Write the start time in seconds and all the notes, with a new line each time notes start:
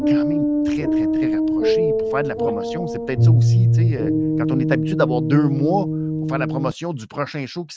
0.00 D4
0.82 D#4
1.59 A3
2.36 A#3
3.16 A#2
3.99 D#3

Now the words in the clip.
quand même très, très, très rapproché pour faire de la promotion. C'est peut-être ça aussi, quand on est habitué d'avoir deux mois pour faire la promotion du prochain show qui